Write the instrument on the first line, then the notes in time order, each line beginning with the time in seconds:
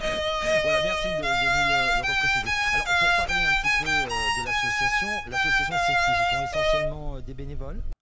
violin
0.00 D#5
1.22 F5
2.02 G5
2.45 G#5
2.85 F5
3.28 G5
3.63 G#5
3.85 G5
4.09 A#5
4.46 G#5
5.31 G5
5.70 F5
6.52 D#5